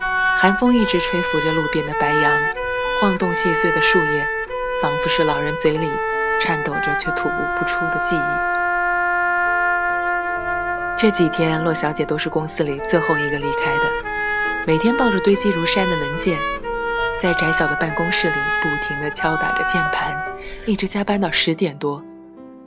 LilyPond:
\new Staff \with { instrumentName = "oboe" } { \time 4/4 \tempo 4 = 94 fis'4 b'2 a'4 | b'4 a'2 b'4~ | b'4 a'4. g'8 f'4~ | f'1~ |
f'1 | a'4 ais'4 gis'4 ais'4 | b'4. cis''8 ais'4 fis'4 | gis'2 fis'2 | }